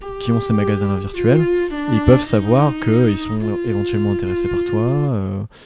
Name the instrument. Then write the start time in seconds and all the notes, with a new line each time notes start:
viola
0.01 G4
1.14 F4
1.70 D4
2.26 D#4
3.40 F4